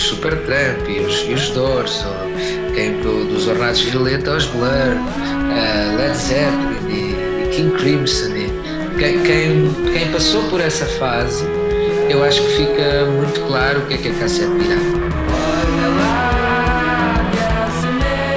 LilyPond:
\new Staff \with { instrumentName = "viola" } { \time 4/4 \tempo 4 = 111 gis'1 | fis'1~ | fis'8 b4 cis'4 dis'4 cis'8~ | cis'8 fis'2.~ fis'8 |
dis'8 f'4 fis'8 f'8 dis'4 ais'8~ | ais'8 gis'2.~ gis'8~ | gis'2 f'2 | dis'4 cis'4 ais4 dis'4 | }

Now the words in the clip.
Supertramp e os, os Doors, ou quem, dos Ornados Violeta aos Blur, uh, Led Zeppelin e, e King Crimson. E quem, quem, quem passou por essa fase, eu acho que fica muito claro o que é que é cassete pirata.